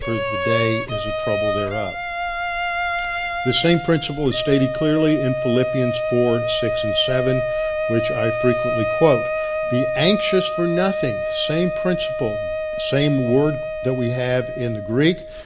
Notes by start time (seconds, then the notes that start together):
0.01 C#5
0.88 D#5
1.70 F5
4.30 D#5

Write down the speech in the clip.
for the day is a trouble thereof. The same principle is stated clearly in Philippians 4, 6, and 7, which I frequently quote. Be anxious for nothing. Same principle. Same word that we have in the Greek,